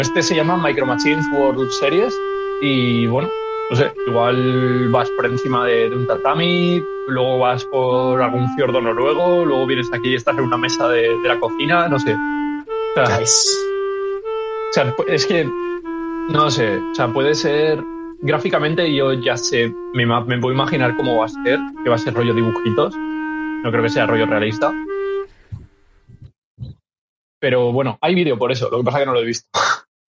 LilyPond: \new Staff \with { instrumentName = "clarinet" } { \time 4/4 \tempo 4 = 76 e'4 d'4 g'2 | a'4 g'2.~ | g'2 c'4 f'4~ | f'4 e'4 f'8 e'8 d'4 |
a'4 g'4 a'4 g'8 f'8 | e'2. f'4~ | f'2 dis'4 cis'8 dis'8 | f'4 dis'4 d'4 dis'8 g'8 | }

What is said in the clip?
Este se llama Micro Machines World Series y bueno, no sé, igual vas por encima de, de un tatami, luego vas por algún fiordo noruego, luego vienes aquí y estás en una mesa de, de la cocina, no sé. O sea, nice. o sea, es que, no sé, o sea, puede ser, gráficamente yo ya sé, me, me puedo imaginar cómo va a ser, que va a ser rollo dibujitos, no creo que sea rollo realista. Pero bueno, hay vídeo por eso, lo que pasa es que no lo he visto.